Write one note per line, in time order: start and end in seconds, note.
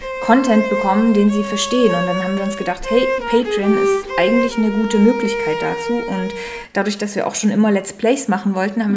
0.01 1.28 C5
1.28 2.78 C#5
2.83 3.19 C5
3.19 3.41 A#4
3.45 3.62 G#4
3.62 4.04 G4
4.08 4.50 C5
4.50 6.64 A#4